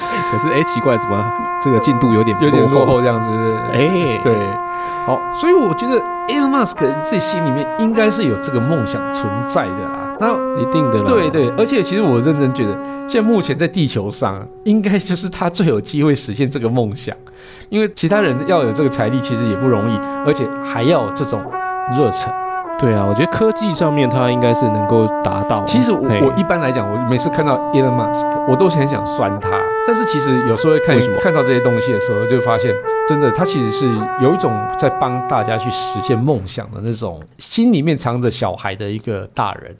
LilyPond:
\new Staff \with { instrumentName = "trombone" } { \time 4/4 \tempo 4 = 53 f'1~ | f'2 dis'4 cis'4~ | cis'4 c'4 cis'2 | fis'1 |
cis'2. fis'4 | e'4 d'2 e'4 | d'2 a'4 b'4~ | b'4 a'8 g'8 fis'2 | }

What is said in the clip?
可是哎，奇怪，怎么这个进度有点有点落后这样子？哎，对，好，所以我觉得 Elon Musk 这心里面应该是有这个梦想存在的啦。那一定的啦，对对，而且其实我认真觉得，现在目前在地球上，应该就是他最有机会实现这个梦想，因为其他人要有这个财力其实也不容易，而且还要这种热忱。对啊，我觉得科技上面它应该是能够达到。其实我我一般来讲，我每次看到 Elon Musk，我都很想酸他。但是其实有时候会看看到这些东西的时候，就发现真的他其实是有一种在帮大家去实现梦想的那种心里面藏着小孩的一个大人。